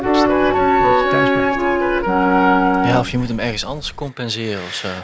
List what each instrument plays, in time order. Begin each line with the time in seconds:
0.00 bassoon D4, clarinet F#4, oboe A4, flute F#5
0.28 oboe B4, flute G#5
0.52 bassoon C#4, oboe C#5, flute A5
0.80 bassoon B3
1.01 bassoon C#4, flute G#5
1.54 bassoon C#3, clarinet F4
1.80 oboe B4
2.02 bassoon F#3, clarinet C#4, oboe A#4, flute F#5